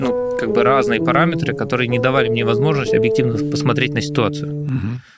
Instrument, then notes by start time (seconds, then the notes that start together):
tuba
0.01 B3
0.47 G#3
0.97 E3
1.42 C#3
1.89 B3
2.13 A3
2.36 G#3
2.85 A3
3.31 D3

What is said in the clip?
ну, как бы разные параметры, которые не давали мне возможность объективно посмотреть на ситуацию. Мгм.